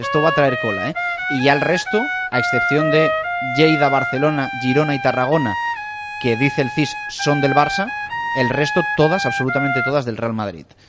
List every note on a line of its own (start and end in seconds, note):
0.01 0.46 C#5
0.46 0.93 D#5
0.95 1.17 F5
1.17 1.38 F#5
1.38 1.84 G#5
1.85 2.31 F#5
2.32 2.78 F5
2.78 3.23 D#5
3.23 4.15 F5
4.15 5.30 G5
5.31 5.75 A#5
5.75 7.14 G#5
7.18 7.86 G5
7.86 8.09 G#5
8.09 8.52 A#5
8.52 8.98 G#5
9.00 9.46 G5
9.47 9.93 F5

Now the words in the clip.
Esto va a traer cola, ¿eh? Y ya el resto, a excepción de Lleida, Barcelona, Girona y Tarragona, que dice el CIS son del Barça, el resto todas, absolutamente todas del Real Madrid.